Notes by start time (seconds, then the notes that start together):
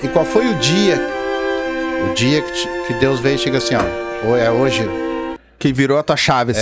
0.00 C4 E4 C5 G5
0.57 D4 F4
1.08 E4 G4
1.63 C4 E4
2.15 F4 A5
3.22 A#3 D5 G5
4.29 C4 E4 C5
4.85 A#4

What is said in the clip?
E qual foi o dia, o dia que, te- que Deus veio e chega assim, ó, "Ô, é hoje, Que virou a tua chave, assim.